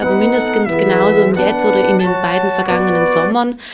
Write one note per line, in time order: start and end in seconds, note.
0.00 0.66 B3
0.00 0.67 D#4
0.00 0.33 B4
0.00 0.65 F#5
0.33 0.66 A4
0.65 1.32 E3
0.65 1.34 B3
0.65 1.35 G#4
0.65 1.32 E5
1.35 2.01 B3
1.35 2.02 D4
1.35 2.02 B4
1.35 1.99 F#5
1.99 2.68 F#3
1.99 3.32 F#4
1.99 2.66 C#5
1.99 2.65 A5
2.66 3.32 B3
2.66 3.32 B4
2.66 3.32 D5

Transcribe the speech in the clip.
aber mindestens genauso im Jetzt oder in den beiden vergangenen Sommern.